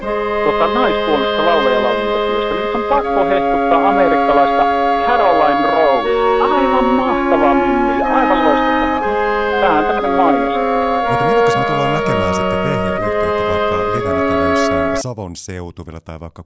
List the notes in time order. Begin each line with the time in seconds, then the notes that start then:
0.00 G#3 G#4 C5 D#5
3.01 C#4 C#5 F5
5.02 C#3
6.02 A#3 F#4 A#5
6.53 C4
7.03 C#4 F4 G#5
8.01 C4 D#4 D#5
8.99 G#3 G#4 C5
9.50 F#5
10.00 C#4 C#5 F5
10.52 C4
11.01 A#3 A#4
11.53 G#3
12.00 F#3 D#5
13.00 G#3 G#4 C5
13.99 C#4 C#5 E5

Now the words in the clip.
tota, naispuolista laulajalaulun tekijöistä. Nyt on pakko hehkuttaa amerikkalaista Caroline Rose. Aivan mahtava mimmi ja aivan loistotavaraa. Tämä on tämmöinen mainos heti. Mutta milloin me tullaan näkemään sitten vehjeyhtiöitä vaikka livenä täällä jossain Savon seutuvilla tai vaikka